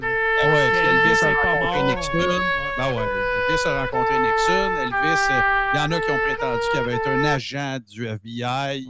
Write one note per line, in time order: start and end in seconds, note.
0.02 1.72 A4
1.72 1.95 B4
1.95 2.94 C#5
2.96 3.92 B4
3.92 4.90 A4
4.90 5.89 G4
5.89 6.38 A4
6.38 6.87 A#4
6.91 7.38 A4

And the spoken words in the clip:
là. Ben ouais, parce qu'Elvis a rencontré Nixon. Ben ouais, Elvis a rencontré Nixon. Elvis, il y en a qui ont prétendu qu'il avait été un agent du FBI.